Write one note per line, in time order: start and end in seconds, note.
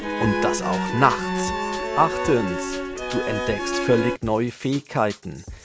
0.00 0.58 G#3
0.00 0.28 D#4
0.00 0.60 B4
0.00 0.61 G#5
0.28 0.58 F4
0.58 0.88 F#3
0.58 3.56 F#4
0.58 0.90 A#4
0.58 2.99 A5
0.90 1.18 G#3
0.90 1.20 B4
1.18 1.47 F#3
1.18 2.95 C#5
1.49 1.79 G#3
1.81 2.10 A3
2.10 2.35 B3
2.35 2.95 C#4
2.95 3.57 B3
2.95 3.55 D#5
2.95 4.16 G#5
3.56 4.16 C#4
3.56 4.15 F4
3.56 3.87 C#5
3.90 4.16 B4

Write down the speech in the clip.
Und das auch nachts. Achtens. Du entdeckst völlig neue Fähigkeiten.